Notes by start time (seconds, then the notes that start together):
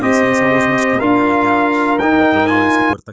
0.00 C4 G4 C5 D#5
0.98 D4 F4 A#4 F5
1.98 D#4 G5
2.47 F4 G#5